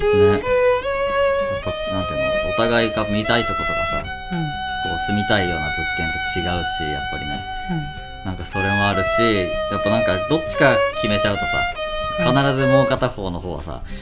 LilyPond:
\new Staff \with { instrumentName = "violin" } { \time 4/4 \tempo 4 = 148 gis'4 b'4 cis''2 | dis''1 | e''2 fis''2~ | fis''1~ |
fis''1~ | fis''4 gis''4 e''4 dis''4~ | dis''2 cis''4 dis''4 | f''4 dis''2 cis''4 | }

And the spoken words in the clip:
ね。やっぱなんていうのお互いが見たいとことかさうん。こう住みたいような物件って違うしやっぱりね。うん。なんかそれもあるしやっぱなんかどっちか決めちゃうとさうん。必ずもう片方の方はさ、